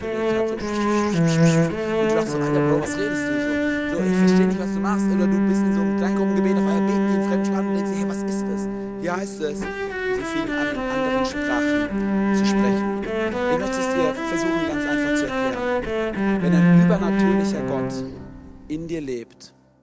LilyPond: \new Staff \with { instrumentName = "cello" } { \time 4/4 \tempo 4 = 106 a4 gis4 e4 a4 | d4 d'2 fis4 | g1~ | g1~ |
g4 g'8 fis'8 e'8 d'8 c'4 | d'4 g2 a8 b8 | c'4 e'4 d'4 c'8 b8 | a8 g8 f4 g4 c4 | }